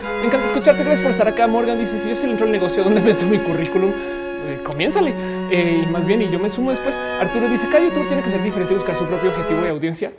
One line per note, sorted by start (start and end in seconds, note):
0.00 0.60 G#3
0.00 0.64 G#4
0.00 0.59 B4
0.00 0.61 F5
0.59 1.20 F#3
0.59 1.23 A#4
0.59 6.65 C#5
0.59 1.21 F#5
1.23 4.86 C#4
1.23 4.86 F4
1.23 4.86 G#5
4.86 6.68 F#3
4.86 7.29 F#4
4.86 6.70 A#5
6.68 7.29 B3
6.68 7.27 D#5
6.68 7.90 G#5
7.27 7.89 C#4
7.27 7.90 F4
7.27 8.48 C#5
7.89 8.49 F#3
7.89 9.10 F#4
7.89 8.49 A#5
8.49 9.10 B3
8.49 9.70 B4
8.49 9.10 D#5
9.10 9.39 A#3
9.10 9.70 G#4
9.10 9.70 E5
9.39 9.69 G#3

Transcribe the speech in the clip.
me encanta escucharte. Gracias por estar acá. Morgan dice: Si yo sí le entro al negocio donde meto mi currículum, eh, comiénzale eh, y más bien. Y yo me sumo después. Arturo dice: Cada youtuber tiene que ser diferente y buscar su propio objetivo y audiencia.